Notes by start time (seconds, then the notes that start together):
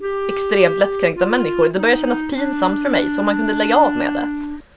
0.00 G4
1.14 F4
1.74 D#4
2.33 D4